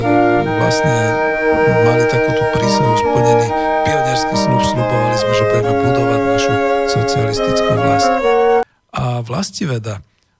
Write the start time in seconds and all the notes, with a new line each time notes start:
0.00 D4 F4 A#4 F5
0.44 D#4 G5
1.30 D#3
2.60 G3 A#5
2.83 G#3
3.02 A#3 D4 G#5
3.45 D#4 G5
4.31 G3 A#5
4.74 G#3 C5 G#5
5.18 G#4 D#5
5.62 C#4 C#5 F5
7.35 C4 D#5
7.76 C#4 C#5 F5
8.01 C4
8.19 A#3 A#4 F#5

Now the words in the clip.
vlastne mali takú tú prísahu splnený pionierský slub, slubovali sme, že budeme budovať našu socialistickú vlast. A vlastiveda, e,